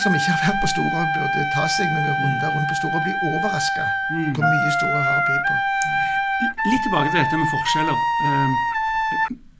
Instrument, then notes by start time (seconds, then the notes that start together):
trumpet
0.00 G5
4.40 F5
5.43 G5
6.57 A5
7.65 A#5
8.73 A5